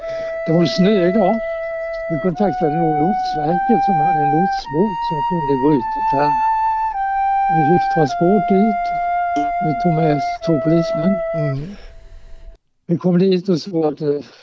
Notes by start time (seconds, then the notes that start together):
0.00 E5
2.33 F#5
3.46 G5
4.63 A#5
5.78 A5
6.93 G5
8.08 F5
10.40 E5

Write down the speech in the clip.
Det var snö idag. Vi kontaktade då Lotsverket som hade en lotsbåt som kunde gå ut till Tärnö. Vi fick transport dit. Vi tog med oss två polismän. Mm. Vi kom dit och såg att